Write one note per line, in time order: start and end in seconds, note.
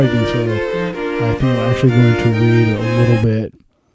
0.00 0.24 D4
0.00 0.70 F4
0.00 0.47 A#4
0.00 0.46 D5
0.24 0.46 D#4
0.46 0.69 F4
0.46 0.93 A4
0.46 0.92 C5
0.72 0.93 F3
0.72 0.95 D#4
0.92 1.40 A#3
0.92 1.40 D4
0.92 1.39 F4
0.92 1.39 A#4
1.39 1.87 C4
1.39 1.86 G4
1.39 1.86 C5
1.39 1.85 D#5
1.86 2.32 D4
1.86 2.32 F4
1.86 2.77 A#4
1.86 2.32 F5
2.32 2.77 D#4
2.32 3.24 D#4
2.32 2.78 G5
2.77 3.24 C4
2.77 3.23 C5
2.77 3.24 G#5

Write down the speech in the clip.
I do so, I think I'm actually going to read a little bit